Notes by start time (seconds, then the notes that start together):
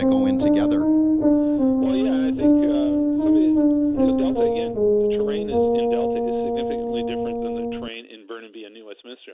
0.00 C4
0.40 D4
0.79 D#4
1.21 D4
1.58 C4
2.40 D4
3.18 D#4
3.55 D4
3.96 C4
4.35 A#3
4.74 G#3
5.50 A#3